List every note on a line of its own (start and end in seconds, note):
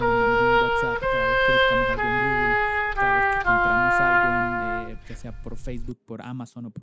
0.00 0.98 A#4
1.01 1.97 C5
1.97 2.95 G#4
2.96 3.44 G4
3.44 4.92 F4